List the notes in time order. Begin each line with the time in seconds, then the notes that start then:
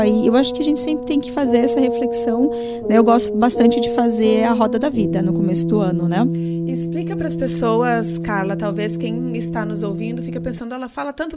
0.00 B3
1.44 A#3
2.81 G#3
3.54 A#3
4.23 B3
4.96 E3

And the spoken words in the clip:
aí. Eu acho que a gente sempre tem que fazer essa reflexão. Né? Eu gosto bastante de fazer a roda da vida no começo do ano, né? Explica para as pessoas, Carla, talvez quem está nos ouvindo fica pensando, ela fala tanto